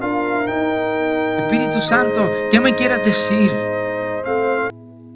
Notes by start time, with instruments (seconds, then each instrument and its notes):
0.00 tuba D4, trombone F4, horn A#4, trumpet F5
0.46 trombone D#4, tuba D#4, trumpet G5
1.41 tuba D#3
1.87 tuba G#3, horn C5, trumpet D#5
4.24 tuba A3, trombone C4, trumpet F5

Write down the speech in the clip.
Espíritu Santo, ¿qué me quieres decir?